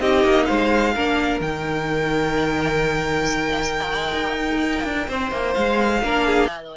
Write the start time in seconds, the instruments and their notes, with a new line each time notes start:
0.00 cello C4, viola D#4, violin G4 D#5
0.24 cello A#3
0.45 cello G#3, violin C5 F5
0.94 cello A#3, viola D4, violin A#4
1.40 cello D#3, viola D#4, violin G5
4.12 cello D#4
4.83 cello D4
5.08 cello C4, violin C5
5.31 cello A#3
5.53 cello G#3, violin F5
6.02 cello A#3, viola D4, violin A#4
6.26 violin G#4